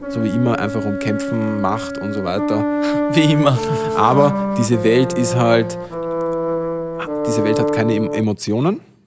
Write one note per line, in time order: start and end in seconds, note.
0.00 2.35 C#4
2.35 3.52 D4
3.53 4.10 A3
4.10 4.68 G3
4.70 5.87 F3
5.89 7.05 E3
7.05 8.22 D3